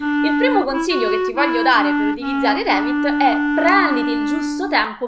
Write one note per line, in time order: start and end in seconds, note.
0.00 0.65 D4
0.70 0.87 E4
0.87 1.32 F#4
1.33 1.73 E4
1.73 2.17 D4
2.17 2.61 C#4
2.66 4.85 D4